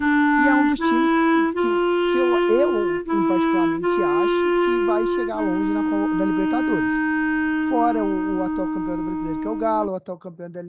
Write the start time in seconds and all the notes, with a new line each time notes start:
0.00 D4
0.78 E4
1.53 F4
3.06 E4
3.79 F4
5.33 D#4